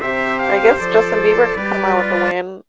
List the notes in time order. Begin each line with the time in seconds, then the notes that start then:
0.00 C3 G4 C5 E5
0.38 F5
0.78 F3 A4 D5
1.56 G3 G4 B4
1.95 F4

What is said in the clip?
I guess Justin Bieber could come out with the win.